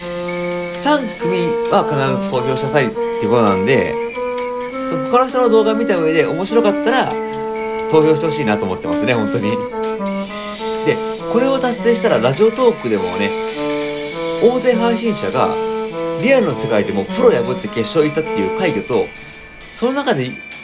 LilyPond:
\new Staff \with { instrumentName = "bassoon" } { \time 4/4 \tempo 4 = 102 f2 ais4 a8 g8 | a4 ais2 b4 | c'4 cis'2 d'4 | a2. d'8 cis'8 |
b8 a8 g8 gis8 a4 e4 | fis4 gis4 a4 d4 | e4 fis8 gis8 a4 e4 | a,4 fis4 gis4 a4 | }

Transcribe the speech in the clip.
3組は必ず投票しなさいってことなんで、その他の人の動画見た上で面白かったら、投票してほしいなと思ってますね、本当に。で、これを達成したらラジオトークでもね、大勢配信者がリアルの世界でもプロ破って決勝行ったっていう快挙と、その中で、